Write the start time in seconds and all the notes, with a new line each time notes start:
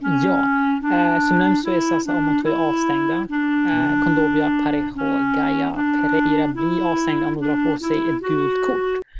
0.00 C#4
0.81 D4
1.63 E4
2.04 D4
2.43 E4
3.29 D4
4.94 C#4
5.73 D4
6.54 E4
7.37 D4
7.80 E4
8.20 F#4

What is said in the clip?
Ja, eh, som nämnts så är Sasa och Montoya avstängda. Eh, mm. Kondobia, Parejo, Gaia, Pereira blir avstängda om de drar på sig ett gult kort.